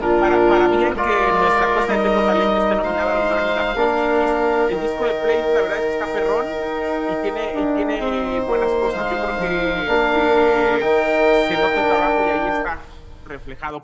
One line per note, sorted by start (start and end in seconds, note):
0.00 0.94 A#2
0.00 0.94 D4
0.00 0.96 F4
0.00 0.95 A#4
0.94 1.87 G#3
0.94 1.88 F4
0.94 2.83 A#4
0.94 1.87 D5
1.87 2.80 G3
1.87 3.75 D#4
1.87 2.81 D#5
2.83 3.75 G#3
2.83 3.75 C5
2.83 4.70 F5
3.75 4.69 A#3
3.75 4.70 D4
3.75 7.97 A#4
4.70 6.57 D#3
4.70 9.85 D#4
4.70 8.91 G5
6.57 7.51 D#4
7.53 7.99 D4
7.99 8.46 C4
7.99 9.86 C5
8.46 8.93 A#3
8.91 9.38 G#3
8.91 10.79 F5
9.38 9.85 F3
9.86 10.81 A#3
9.86 10.80 D4
9.86 12.67 A#4
10.79 12.70 D#3
10.79 11.73 D#4
10.79 12.67 G5
11.73 12.67 D4